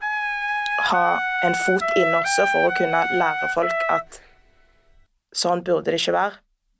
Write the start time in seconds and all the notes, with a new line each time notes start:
0.00 G#5
0.92 F#5
1.80 E5
2.24 G5
2.68 F#5
3.60 E5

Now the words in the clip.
ha en fot inne også for å kunne lære folk at Sånn burde det ikke være.